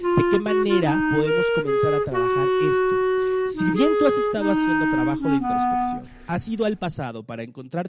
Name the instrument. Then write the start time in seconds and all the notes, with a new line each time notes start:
clarinet
0.00 F4
0.44 F#4
0.66 F4
0.83 D#4
1.23 A#4
1.64 G#4
2.11 F#4
3.54 D#4
3.74 G#4
4.36 D#4
5.18 C#4
5.39 B3